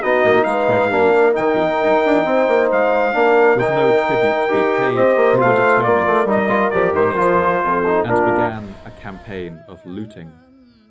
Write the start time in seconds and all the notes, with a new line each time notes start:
0.00 B3 D#4 F#4 D#5
0.24 A#3
0.44 G#3 B4 F5
0.90 A#3 D4 A#4
1.33 D#3 D#4 G5
1.82 D#4
2.05 D4
2.25 C4 C5
2.47 A#3
2.71 G#3 F5
3.12 A#3 D4 A#4
3.58 D#3 D#4 G5
4.48 D#4 G4
4.92 C4 C5 D#5
5.16 A#3
5.37 A3 F4 F5
5.83 A#3 A#4 D5
6.06 A3
6.24 G3 D#4 D#5
6.49 F4
6.70 F3 G4 D5
6.92 D#3 C5
7.16 F3 F4
7.63 F2 A4
7.86 D#4
8.06 A#2 D4 F4 A#4